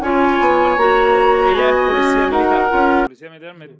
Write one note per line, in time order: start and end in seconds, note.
0.00 0.38 C#4
0.00 0.77 F4
0.00 1.55 C#5
0.00 0.78 G#5
0.39 0.76 B3
0.76 1.53 A#3
0.76 2.69 F#4
0.76 1.54 A#5
1.54 1.91 B3
1.54 2.31 D#5
1.54 2.31 G#5
1.91 2.29 C#4
2.30 2.68 D#4
2.30 3.07 A#4
2.30 3.07 F#5
2.69 3.07 C#4
2.69 3.07 F4